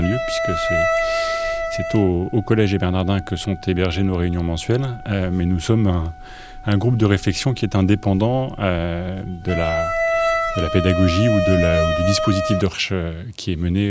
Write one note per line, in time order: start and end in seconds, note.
0.00 2.11 E5
2.11 9.47 F#5
9.48 10.53 E5
10.53 12.61 D#5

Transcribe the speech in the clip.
lieu, puisque c'est, c'est au, au Collège des Bernardins que sont hébergées nos réunions mensuelles. Euh, mais nous sommes un, un groupe de réflexion qui est indépendant euh, de, la, de la pédagogie ou, de la, ou du dispositif de recherche euh, qui est mené